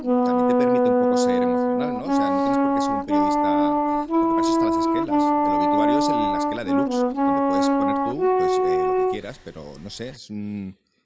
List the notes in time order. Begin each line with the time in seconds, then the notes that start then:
0.00 B3
2.01 C#4
3.05 D4
4.05 E4
5.05 D4
6.63 C#4
6.86 B3
7.11 C#4
8.15 F#4